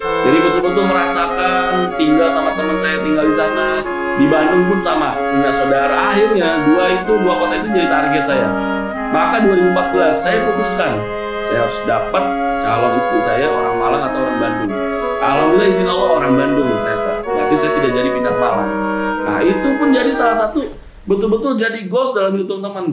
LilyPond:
<<
  \new Staff \with { instrumentName = "flute" } { \time 4/4 \tempo 4 = 94 fis''4 f''4 fis''4 f''4 | dis''2 cis''2 | f''4 gis''4 fis''2 | f''4 dis''2 f''4~ |
f''4 dis''2 f''4~ | f''4 fis''4 gis''4 e''4~ | e''4 dis''4 e''4 fis''8 e''8 | dis''4 cis''4 b'4 ais'4 | }
  \new Staff \with { instrumentName = "oboe" } { \time 4/4 c''4 cis''4 dis''4 cis''4~ | cis''4 c''4 gis'2 | cis''4 dis''4 cis''4 c''4 | gis'4 ais'4 gis'2 |
cis''4 c''2 cis''4~ | cis''2 dis''4 cis''4~ | cis''4 b'2 cis''4~ | cis''8 b'8 ais'4. gis'4 g'8 | }
  \new Staff \with { instrumentName = "clarinet" } { \time 4/4 a'4 gis'2. | ais'4 gis'8 fis'8 f'2 | gis'2 ais'4 dis'4 | cis'2 c'4 cis'4 |
gis'1~ | gis'4 fis'8 f'8 dis'4 gis'4 | fis'2 gis'4 fis'4~ | fis'8 gis'8 dis'2. | }
  \new Staff \with { instrumentName = "bassoon" } { \time 4/4 e4 cis'4 c'4 cis'4 | fis4 gis4 cis2 | cis'4 c'4 ais4 gis4 | cis'4 g4 gis4 cis8 dis8 |
f8 fis8 gis2 cis'4 | b4 ais4 c'4 cis'8 b16 cis'16 | ais4 b4 gis4 ais4 | b4 g4 gis4 dis4 | }
>>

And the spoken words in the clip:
jadi betul-betul merasakan tinggal sama teman saya tinggal di sana. Di Bandung pun sama, punya saudara. Akhirnya dua itu, dua kota itu jadi target saya. Maka 2014 saya putuskan, saya harus dapat calon istri saya orang Malang atau orang Bandung. Alhamdulillah izin Allah orang Bandung ternyata. Berarti saya tidak jadi pindah ke Malang. Nah itu pun jadi salah satu betul-betul jadi goals dalam hidup teman-teman.